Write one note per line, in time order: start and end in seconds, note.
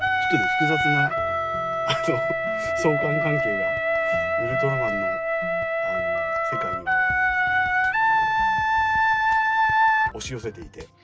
0.00 1.09 F#5
1.10 6.82 E5
6.85 7.92 F#5
7.92 10.11 A5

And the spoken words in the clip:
っとね、複雑な、あの、相関関係が、ウルトラマンの、あの、世界にも、こう、押し寄せていて、